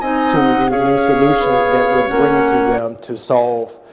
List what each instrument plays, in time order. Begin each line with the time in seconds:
0.00 bassoon C4, clarinet D#4, oboe D#5, flute G#5
0.35 flute F#5
0.68 bassoon C#4, clarinet G#4, oboe C#5, flute F5
1.39 bassoon B3
2.06 bassoon A#3, clarinet C#4, flute F#5